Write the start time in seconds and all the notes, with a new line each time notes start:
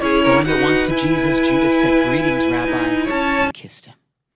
0.00 C#4 E4 G#4 C#5
0.22 A#4
0.44 D#4 F#4 B4 F#5
0.88 E4 G#5
2.65 D#4
3.04 C#4 C#5 A5